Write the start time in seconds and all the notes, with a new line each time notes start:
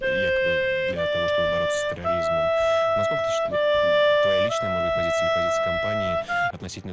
0.01 C5
0.96 D5
2.03 E5
3.50 D5
4.49 E5
6.27 F5